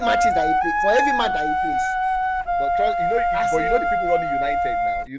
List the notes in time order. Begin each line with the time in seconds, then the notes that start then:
0.00 F5
0.30 F#5
0.60 G#5
1.20 F#5
2.45 F5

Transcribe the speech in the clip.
matches that he plays for every match that he plays. But trust, you know, As but you know the people running United now. You